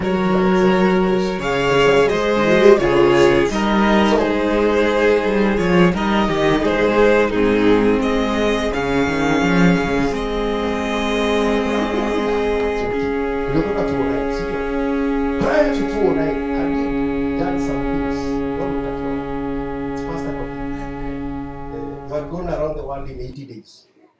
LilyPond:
<<
  \new Staff \with { instrumentName = "violin" } { \time 4/4 \tempo 4 = 86 cis''2 f''4 dis''4 | cis''4 dis''4 c''2 | cis''8 dis''4 c''4 gis'4 dis''8~ | dis''8 f''2 dis''4.~ |
dis''2~ dis''8 f''4.~ | f''1~ | f''1~ | f''1 | }
  \new Staff \with { instrumentName = "violin" } { \time 4/4 ais'2 cis''4 c''4 | gis'4 ais'4 gis'2~ | gis'8 ais'8 g'8 gis'4 dis'4 gis'8~ | gis'1~ |
gis'1~ | gis'1~ | gis'1~ | gis'1 | }
  \new Staff \with { instrumentName = "viola" } { \time 4/4 fis'2 gis'4. fis'8 | f'4 dis'2. | f'8 dis'2 c'4.~ | c'8 cis'2 c'4.~ |
c'2~ c'8 cis'4.~ | cis'1~ | cis'1~ | cis'1 | }
  \new Staff \with { instrumentName = "cello" } { \time 4/4 fis2 cis4 gis4 | cis4 g4 gis4. g8 | f8 g8 dis8 gis4 gis,4 gis8~ | gis8 cis8 dis8 f8 cis8 gis4.~ |
gis2~ gis8 cis'4.~ | cis'1~ | cis'16 cis2.~ cis8.~ | cis1 | }
>>